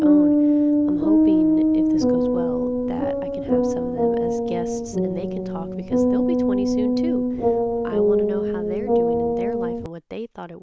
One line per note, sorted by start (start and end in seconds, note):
0.00 0.98 D4
1.01 1.99 D#4
2.00 2.97 B3
2.97 3.46 C#4
3.48 3.96 B3
3.96 4.93 A#3
4.93 5.90 F#3
5.90 7.38 B3
7.41 7.90 A#3
7.90 8.86 G#3
8.86 9.85 A#3